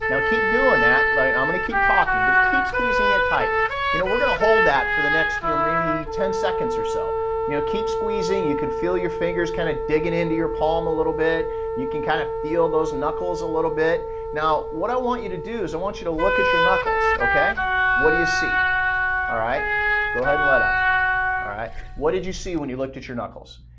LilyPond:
\new Staff \with { instrumentName = "oboe" } { \time 4/4 \tempo 4 = 89 a'2~ a'8 g'8 fis'4 | b'4 a'8 cis''8 b'8 a'8 gis'4 | e'4 a'2.~ | a'1~ |
a'1~ | a'1 | b'4 a'8 g'8 fis'2~ | fis'4 gis'4 fis'2 | }